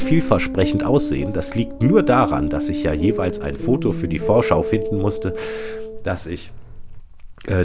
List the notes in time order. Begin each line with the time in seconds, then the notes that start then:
0.00 C4
0.57 D4
1.19 C#4
1.79 D4
2.97 G#3
3.59 E3
4.19 A3